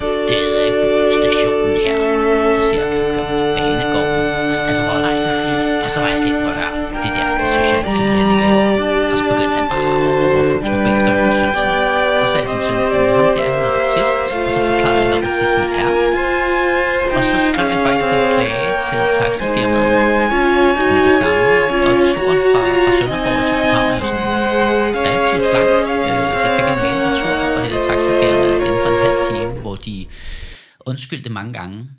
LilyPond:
<<
  \new Staff \with { instrumentName = "violin" } { \time 4/4 \tempo 4 = 65 d''2 e''4 fis''4~ | fis''2.~ fis''8 g''8~ | g''8 ais''4 a''2 g''8~ | g''4. dis''8 d''8 e''4 f''8~ |
f''8 g''8 gis''4. g''8 f''4 | g''4 gis''2. | ais''4 gis''4 fis''4 f''8 dis''8 | f''4 fis''4 dis''4 cis''4 | }
  \new Staff \with { instrumentName = "violin" } { \time 4/4 a'1~ | a'2.~ a'8 ais'8 | c''8 d''2 c''4 b'8~ | b'8 d''4 c''2~ c''8~ |
c''8 ais'4 c''4. cis''4~ | cis''4 c''4 cis''2~ | cis''4 dis''4 c''4 cis''8 c''8 | cis''2 c''4 ais'4 | }
  \new Staff \with { instrumentName = "viola" } { \time 4/4 fis'2 cis'4 d'4~ | d'1~ | d'8 g'2 fis'4 d'8~ | d'8 g'2. f'8~ |
f'2. gis'4 | ais'4 dis'4 f'8 fis'8 gis'8 f'8 | fis'8 f'8 dis'4 gis'2~ | gis'4 cis'8 dis'8 f'2 | }
  \new Staff \with { instrumentName = "cello" } { \time 4/4 d'2 a4 d4~ | d2 d'4. ais8 | a8 g4 d'4 d4 g8~ | g8 b4 c'4 ais4 a8~ |
a8 ais4 f'4 dis'8 cis'8 c'8 | ais4 gis4 cis'8 dis'8 f'8 cis'8 | fis'4 c'4 gis4 cis'4~ | cis'8 c'8 ais4 a4 ais4 | }
>>